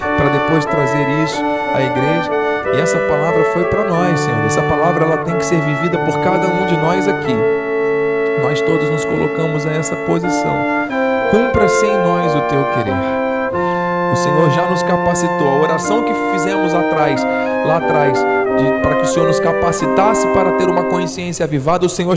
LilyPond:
<<
  \new Staff \with { instrumentName = "trumpet" } { \time 4/4 \tempo 4 = 91 d''4 e''4 fis''4 g''8 fis''8 | e''2 d''2 | e''4 fis''2 e''4~ | e''2.~ e''8 f''8~ |
f''8 g''4 f''8 g''2~ | g''8 a''2.~ a''8 | f''4 g''4 f''8 gis''8 g''8 f''8 | dis''4 d''4 c''2 | }
  \new Staff \with { instrumentName = "horn" } { \time 4/4 a'2. d''4~ | d''4 cis''4 a'2~ | a'1~ | a'1~ |
a'8 c''2 d''4 c''8~ | c''1 | ais'2 c''4 g'4~ | g'8 c''4 b'8 g'2 | }
  \new Staff \with { instrumentName = "trombone" } { \time 4/4 fis'4 e'4 d'2 | b'4 a'8 g'8 fis'2 | cis'4 d'2 cis'4~ | cis'2.~ cis'8 d'8~ |
d'8 e'4 f'2 e'8~ | e'8 f'2.~ f'8~ | f'4 dis'2 d'4 | dis'8 f'8 g'4 dis'2 | }
  \new Staff \with { instrumentName = "tuba" } { \time 4/4 d'4 cis'4 d'8 cis'8 b8 a8 | g4 a4 d2 | a4 d8 e8 fis8 d8 a4~ | a2.~ a8 d'8~ |
d'8 c'8 ais8 a4 ais4 c'8~ | c'8 f2.~ f8 | d'4 dis'4 c'4 b4 | c'4 g4 c'2 | }
>>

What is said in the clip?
para depois trazer isso à igreja. E essa palavra foi para nós, Senhor. Essa palavra ela tem que ser vivida por cada um de nós aqui. Nós todos nos colocamos a essa posição. Cumpra-se em nós o teu querer. O Senhor já nos capacitou. A oração que fizemos atrás, lá atrás, de, para que o Senhor nos capacitasse para ter uma consciência avivada, o Senhor